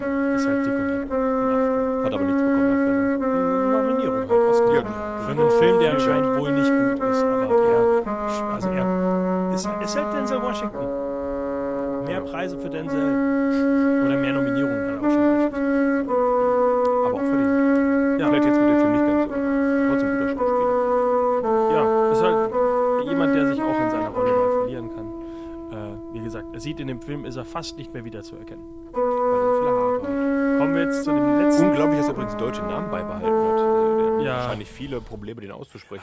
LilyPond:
\new Staff \with { instrumentName = "bassoon" } { \time 4/4 \tempo 4 = 56 cis'4 c'4 cis'4 c'4 | ais8 gis8 ais8 c'8 cis'8 c'8 ais8 gis8 | fis4 gis4 cis2 | cis'2 d'8 cis'8 b4 |
cis'4 d'4 cis'4 b4 | a4 b8 cis'8 dis'8 b8 e'4~ | e'2. b4 | cis'4 d'4 gis4 a4 | }